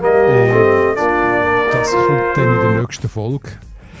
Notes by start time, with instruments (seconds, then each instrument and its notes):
0.00 tuba G3, trombone A#3, horn G4, trumpet D#5
0.52 tuba A3, trombone C4
0.95 tuba A#3, trombone D4, horn F4, trumpet D5
1.42 horn A#4
1.67 trombone D#4
1.87 tuba F4, trombone F4, trumpet C5
2.36 tuba F3, trombone C4, horn A4